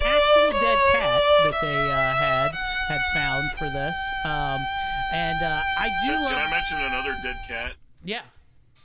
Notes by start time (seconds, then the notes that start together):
0.00 D5
0.51 C#5
1.00 D5
1.52 E5
2.52 F#5
3.56 G5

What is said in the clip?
actual dead cat that they uh, had had found for this. Um, and uh, I do can, love. can i mention another dead cat yeah.